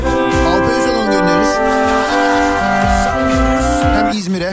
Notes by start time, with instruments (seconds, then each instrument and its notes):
0.00 bassoon C3, clarinet E4, oboe G4, flute C5
1.02 bassoon B3, clarinet D4, flute D5
1.53 bassoon A3, clarinet C4
2.06 bassoon B3, clarinet D4, flute F5
2.59 bassoon G3, clarinet B3
3.11 bassoon C4, clarinet C4, flute E5
3.61 clarinet D4, flute F5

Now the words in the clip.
Alpay Özal'ını göndeririz. Hem İzmir'e